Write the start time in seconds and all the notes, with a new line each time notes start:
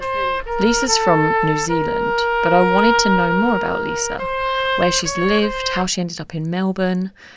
0.00 C5
0.45 A#4
0.87 A4
1.68 A#4
4.18 C5
5.04 C#5
5.41 C5